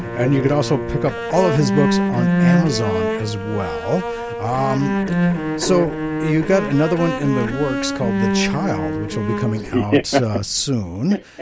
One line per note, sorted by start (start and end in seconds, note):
0.00 1.07 A#2
1.09 1.34 A#3
1.34 1.59 A3
1.59 2.12 G3
2.16 2.66 F3
2.66 3.19 A3
3.19 4.53 A#3
4.56 4.79 G#3
4.79 5.06 G3
5.08 5.35 F3
5.35 5.62 D#3
5.65 5.87 D3
5.87 6.40 D#3
6.45 6.71 G#3
6.71 6.97 A#3
6.97 7.22 C4
7.22 7.48 G#3
7.50 7.99 C#4
7.99 8.53 G3
8.54 9.08 D#3
9.10 9.64 G#3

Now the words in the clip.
And you can also pick up all of his books on Amazon as well. Um, so you got another one in the works called The Child, which will be coming out uh, soon.